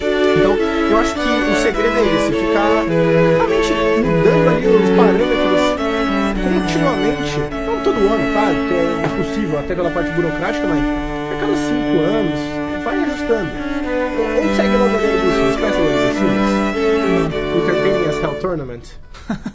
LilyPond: <<
  \new Staff \with { instrumentName = "violin" } { \time 4/4 \tempo 4 = 104 d''4 e''4 fis''4 e''8 d''8 | cis''4 b'4 cis''4 b'4 | a'4 d''4 e''4 fis''4~ | fis''4 e''2.~ |
e''4 fis''2.~ | fis''1~ | fis''4 e''2 d''4 | e''2 d''2 | }
  \new Staff \with { instrumentName = "violin" } { \time 4/4 a'2 d''8 cis''8 b'4 | a'4 gis'4 a'4 gis'4 | a'8 gis'8 fis'4 a'2~ | a'1~ |
a'1~ | a'1 | b'2 a'8 g'8 fis'4 | b'4 a'8 g'8 fis'2 | }
  \new Staff \with { instrumentName = "viola" } { \time 4/4 fis'4 e'4 d'4 e'4~ | e'2.~ e'8 d'8 | cis'4 d'4 cis'4 d'4~ | d'4 cis'2.~ |
cis'4 d'2.~ | d'1~ | d'2 cis'4 d'4~ | d'4 cis'4 a2 | }
  \new Staff \with { instrumentName = "cello" } { \time 4/4 d'4 cis'4 b8 a8 gis4 | a4 e4 a4 e4 | fis4 b4 a8 g8 fis8 e8 | d4 a2.~ |
a4 d'2 d4~ | d2 d'4. cis'8 | b8 a8 g4 a4 b8 a8 | g4 a4 d2 | }
>>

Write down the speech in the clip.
Então, eu acho que o segredo é esse, ficar realmente mudando ali os parâmetros continuamente, não todo ano, claro, porque é impossível, até pela parte burocrática, mas acho que a cada cinco anos vai ajustando. Ou, ou segue logo a ideia do Bill Simmons. Você conhece a ideia do Bill Simmons? Não. Entertaining as Hell Tournament?